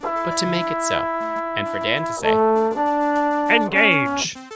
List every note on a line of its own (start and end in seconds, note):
0.04 2.21 E4
2.21 2.75 A3
2.75 3.71 D4
3.72 4.24 C#4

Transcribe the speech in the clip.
but to make it so. And for Dan to say, Engage.